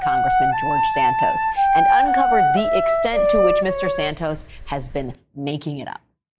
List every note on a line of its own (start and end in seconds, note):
0.00 0.51 F#5
0.51 1.55 A5
1.55 2.05 G5
2.05 2.56 F#5
2.56 3.08 E5
3.12 3.62 D5
3.62 4.14 C#5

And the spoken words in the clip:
Congressman George Santos and uncovered the extent to which Mr. Santos has been making it up.